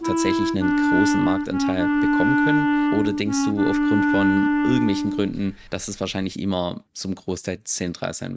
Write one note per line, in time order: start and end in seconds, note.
0.00 0.57 E4
0.57 1.46 D4
1.47 1.75 C#4
1.75 3.23 D4
3.23 3.53 C#4
3.53 5.31 D4